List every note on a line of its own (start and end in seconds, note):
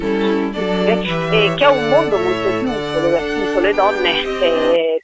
0.00 0.54 G3
0.00 0.52 C#4
0.00 0.54 E4
0.00 0.51 A4
0.52 1.06 F#3
0.52 1.05 D4
0.52 1.03 A4
0.52 1.06 D5
1.03 1.59 E3
1.03 1.60 G4
1.03 1.30 B4
1.03 1.58 E5
1.32 1.59 C#5
1.58 2.13 D3
1.58 3.18 A4
1.58 2.13 D5
1.58 2.10 F#5
2.10 2.66 A2
2.10 2.66 C#5
2.10 2.63 E5
2.66 3.18 D3
2.66 3.16 D5
2.66 3.72 F#5
3.16 3.71 D4
3.16 4.24 D4
3.16 3.69 A4
3.71 4.24 B3
3.71 4.76 G4
3.71 4.24 G5
4.24 4.76 C4
4.24 4.52 C4
4.24 4.76 D#5
4.52 4.76 D4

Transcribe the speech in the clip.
su tutte, che è un mondo molto chiuso dove appunto le donne eh,